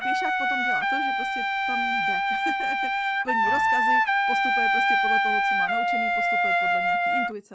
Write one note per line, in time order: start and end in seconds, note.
0.00 0.81 F#5
0.81 3.24 G5
3.27 4.06 A5
4.06 5.67 G5
5.67 7.29 F5